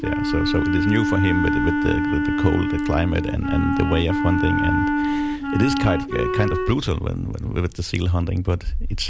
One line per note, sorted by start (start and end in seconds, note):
0.00 3.37 D4
3.39 4.05 C#4
4.05 5.39 D4
5.39 6.06 C#4
6.08 6.75 F#4